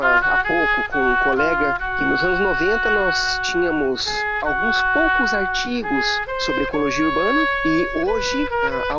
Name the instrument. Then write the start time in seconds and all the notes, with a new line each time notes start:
oboe
0.01 F4
0.21 F#4
0.43 G#4
0.91 F#4
1.36 F4
1.79 F#4
4.05 G#4
4.44 F#4
5.82 G#4
6.27 C5
6.72 C#5
8.06 B4
8.50 A#4
8.70 B4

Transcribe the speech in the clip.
há pouco com um colega que nos anos 90 nós tínhamos alguns poucos artigos sobre ecologia urbana e hoje a,